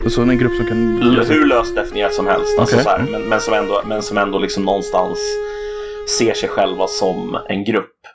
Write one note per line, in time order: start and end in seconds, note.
0.02 1.91 F4
1.91 2.86 G#4
2.86 3.81 A#4
3.82 7.60 G#4